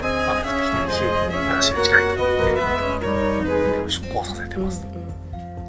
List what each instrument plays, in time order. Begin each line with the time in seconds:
0.00 bassoon C4, cello G#4, flute D#5, violin G#5
0.43 bassoon C#4, flute C#5, violin E5
0.87 bassoon G#3, flute C5, violin D#5
1.29 bassoon C#4, flute C#5, violin E5
1.72 bassoon A#3, cello F#4, violin F#5
2.16 bassoon B3, flute B4, violin D#5
2.37 bassoon A#3
2.55 cello B3, violin E5
2.63 bassoon G#3
2.80 cello C#4
2.99 bassoon G3, cello D#4, flute A#4, violin C#5
3.44 bassoon G#3, flute G#4, violin B4